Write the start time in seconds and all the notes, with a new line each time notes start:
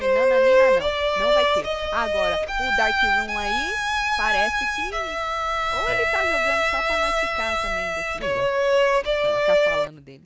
0.00 C5
0.80 D5
1.64 D#5
2.47 G5
3.27 G#5
4.91 E5
8.21 C#5
9.04 D5